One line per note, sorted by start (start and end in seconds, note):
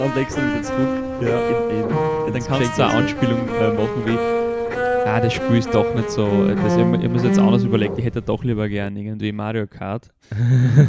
0.00 0.31 D#4
0.35 0.64 D4
0.64 1.26 C4
1.28 1.91 A#3
1.91 2.53 D#3
2.53 2.84 D#4
2.86 3.16 D4
3.16 3.47 C4
3.48 3.78 A#3
3.78 4.09 G#3
4.09 4.72 A#3
4.73 5.35 B3
5.36 5.65 C4
5.65 5.95 A#3
5.95 6.27 G#3
6.27 6.59 G3
6.59 7.21 F3
7.22 7.85 G3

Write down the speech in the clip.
und legst dann wieder zurück Ja. in, in, dann ins kannst du eine. Anspielung äh, machen wie, ah, das Spiel ist doch nicht so, das, ich, hab habe mir jetzt anders überlegt, ich hätte doch lieber gern irgendwie Mario Kart.